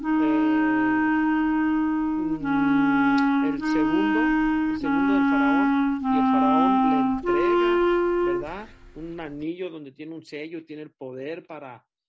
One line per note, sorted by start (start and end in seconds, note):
0.00 2.40 D#4
2.40 3.58 C#4
3.58 4.78 D#4
4.81 6.00 C#4
6.00 7.20 C4
7.23 8.43 F4